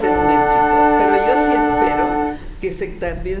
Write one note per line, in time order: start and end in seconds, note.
0.00 2.35 D4
0.00 2.36 A4
0.00 2.38 F#5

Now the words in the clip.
ser un éxito, pero yo sí espero que también